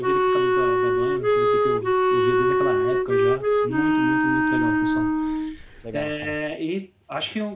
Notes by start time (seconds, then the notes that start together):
0.00 F#4
1.19 G#4
1.82 F#4
3.06 G4
3.40 G#4
3.68 D#4